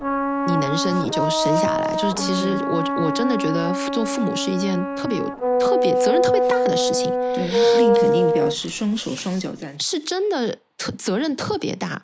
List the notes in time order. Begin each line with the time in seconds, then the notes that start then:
0.00 C#4
1.08 D#4
2.17 C#4
5.37 B3
7.48 A#3